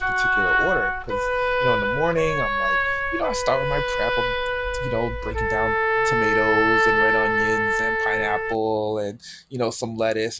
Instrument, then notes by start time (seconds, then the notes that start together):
oboe
0.00 F#4
1.09 B4
2.15 C#5
3.22 B4
5.34 A4